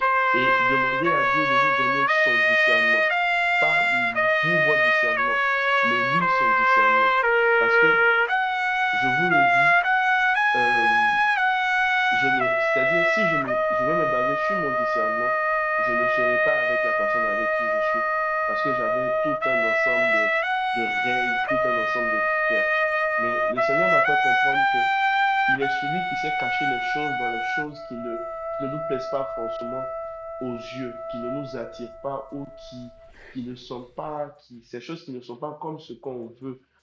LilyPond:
\new Staff \with { instrumentName = "trumpet" } { \time 4/4 \tempo 4 = 58 c''4 cis''4 dis''4 f''4 | dis''4 cis''4 c''4 ais'4 | fis''4 f''8 fis''8 gis''4 fis''4 | e''4 dis''2.~ |
dis''2~ dis''8. e''4 fis''16~ | fis''8. dis''2 e''8 fis''8 g''16~ | g''8. fis''2 e''4~ e''16~ | e''1 | }